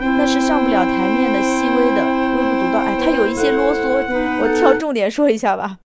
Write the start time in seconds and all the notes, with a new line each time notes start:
0.00 C4 E4 C5 G5
2.96 B3
3.35 A3 F#5
4.06 B3 D#4 B4
4.44 A4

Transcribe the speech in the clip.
那是上不了台面的细微的微不足道。哎，他有一些啰嗦，我挑重点说一下吧。